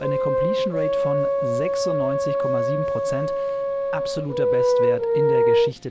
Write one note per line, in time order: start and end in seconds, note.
0.00 0.71 C5
0.71 4.28 C#5
4.29 4.98 B4
4.98 5.69 A#4